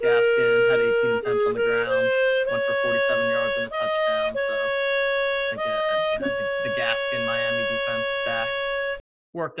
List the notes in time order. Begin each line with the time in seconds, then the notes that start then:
0.00 A#4
1.22 G#4
1.54 A#4
1.86 C5
2.45 C#5
3.70 D#5
4.34 C#5
5.56 D#5
6.21 C#5